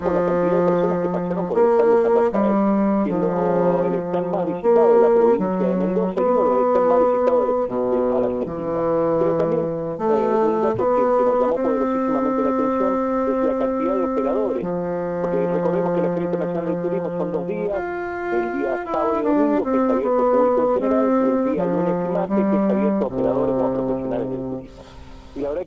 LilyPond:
\new Staff \with { instrumentName = "bassoon" } { \time 4/4 \tempo 4 = 78 f2 ais4 g4 | f2 ais4 fis4 | b2 b,4 e4~ | e4 a4 b4 c'4~ |
c'2. f4~ | f2. f'4~ | f'8 e'8 d'8 c'8 b4 c'4 | f4 g4 c2 | }